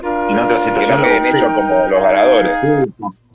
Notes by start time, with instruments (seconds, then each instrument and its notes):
0.00 bassoon D4, clarinet F4, oboe A#4, flute F5
0.95 clarinet D#4, bassoon D#4, flute G5
1.92 oboe G#4, flute F5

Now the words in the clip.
y en otra Y que situación no lo queden ellos como los ganadores. Lo escupo,